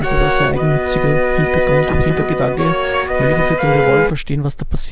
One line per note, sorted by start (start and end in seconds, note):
0.00 0.53 A#3
0.00 3.56 F#4
0.00 0.53 C#5
0.00 0.52 F#5
0.53 2.57 B3
0.53 2.57 B4
0.53 2.57 D#5
2.57 3.07 A#3
2.57 3.08 C#5
2.57 3.07 C#5
3.07 3.57 B3
3.07 4.10 B4
3.07 3.58 D#5
3.57 3.83 A#3
3.57 4.10 G#4
3.57 4.09 F5
3.84 4.09 G#3